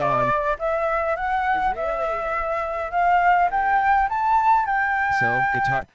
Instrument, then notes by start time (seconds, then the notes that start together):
flute
0.00 D5
0.58 E5
1.16 F#5
1.75 E5
2.91 F5
3.50 G5
4.09 A5
4.65 G5